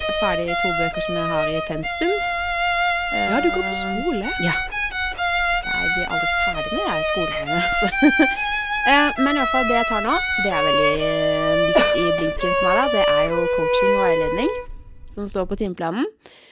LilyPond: \new Staff \with { instrumentName = "violin" } { \time 4/4 \tempo 4 = 131 dis''4 f''4 dis''2 | f''1~ | f''4~ f''16 fis''4 gis''8 fis''8 f''8.~ | f''16 fis''4 f''4 dis''4.~ dis''16~ |
dis''16 f''4 g''4 gis''4.~ gis''16 | e''2 fis''4 cis''4 | d''2. cis''4 | d''4 b'2. | }